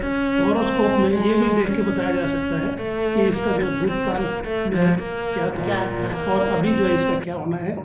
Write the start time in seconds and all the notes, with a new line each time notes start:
0.02 C#4
0.56 C4
1.10 G#3
1.67 C#4
2.78 A3
3.32 A#3
3.62 C#4
3.88 C4
4.16 A#3
4.44 A3
4.73 F3
4.98 A#3
5.56 A#2
6.12 A#3
6.64 C4